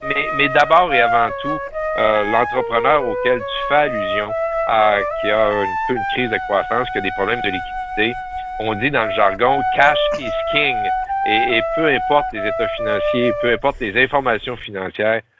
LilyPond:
\new Staff \with { instrumentName = "flute" } { \time 4/4 \tempo 4 = 141 dis''2 f''4 cis''4 | dis''4 gis''4 ais'4 b'4 | cis''4 dis''4 e''4 cis''8 d''8 | e''4 a''4 g''8 fis''4.~ |
fis''1~ | fis''4 e''4 fis''4 d''4 | e''4 fis''4 g''4 e''4 | fis''4 e''4 d''2 | }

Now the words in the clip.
Mais, mais d'abord et avant tout, euh, l'entrepreneur auquel tu fais allusion, euh, qui a un peu une crise de croissance, qui a des problèmes de liquidité, on dit dans le jargon cash is king. Et, et peu importe les états financiers, peu importe les informations financières,